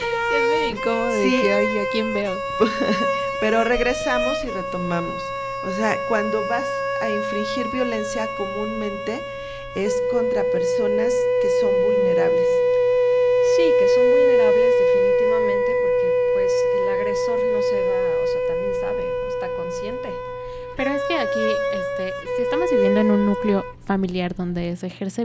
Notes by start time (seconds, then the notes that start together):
0.00 A#4
0.75 C5
2.25 C#5
3.72 D#5
4.46 C#5
9.84 B4
20.77 C#5
22.25 B4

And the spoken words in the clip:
Sí es medio incómodo sí, que oye, ¿a quién veo? Pero regresamos y retomamos. O sea, cuando vas a infringir violencia comúnmente es contra personas que son vulnerables. Sí, que son vulnerables definitivamente porque pues el agresor no se va, o sea, también sabe, no está consciente. Pero es que aquí, este, si estamos viviendo en un núcleo familiar donde se ejerce